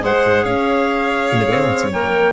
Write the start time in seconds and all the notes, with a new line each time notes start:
0.00 G#3 G#4 C5 F#5
0.43 C#4 C#5 F5
1.49 C4
1.92 A#3 A#4 G5